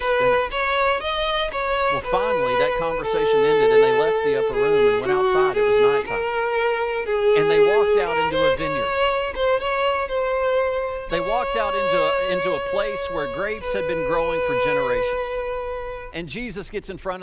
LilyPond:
\new Staff \with { instrumentName = "violin" } { \time 4/4 \tempo 4 = 119 b'4 cis''4 dis''4 cis''4 | b'2 a'2~ | a'4 gis'4 fis'4 gis'4 | ais'2 gis'2 |
ais'8 c''8 cis''4. c''8 cis''4 | c''2 cis''2~ | cis''2. b'4~ | b'1 | }